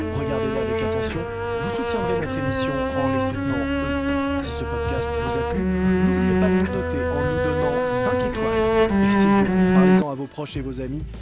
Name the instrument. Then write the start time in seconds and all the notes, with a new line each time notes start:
cello
0.00 A3
1.12 A#3
2.23 C4
3.34 C#4
4.43 A#3
5.55 F#3
6.67 B3
8.34 A3
8.89 G3
9.47 F#3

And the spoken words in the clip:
Regardez-les avec attention, vous soutiendrez notre émission en les soutenant eux. Si ce podcast vous a plu, n'oubliez pas de nous noter en nous donnant 5 étoiles. S'il vous plaît, parlez-en à vos proches et vos amis